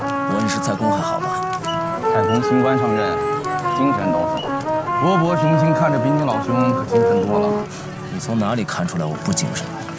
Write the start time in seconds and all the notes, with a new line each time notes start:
0.00 C#4
0.80 D4
1.00 E4
1.20 F#4
1.62 E4
2.02 A4
2.41 G#4
3.43 F#4
3.62 F4
4.01 D#4
4.46 C#4
4.64 D#4
4.85 F4
5.26 D#4
6.30 C#4
6.45 C4
6.90 A#3
7.26 G#3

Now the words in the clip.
我认识蔡公还好吧？蔡公新官上任，精神抖擞，勃勃雄心，看着比你老兄可精神多了。你从哪里看出来我不精神？